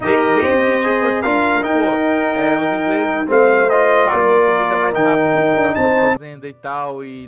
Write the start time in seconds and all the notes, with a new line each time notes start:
0.00 D#4 G4 A#4 D#5
0.42 C4 C5
0.84 G#4
1.22 D4 F4 A#4 F5
1.61 D#4 G5
3.26 A3 C4 C5 F5
3.69 F4 D#5
4.10 A#3 A#4 D5
4.93 D#3 D#4 G5
5.34 D#4
5.55 D4
5.74 C4 C5 A5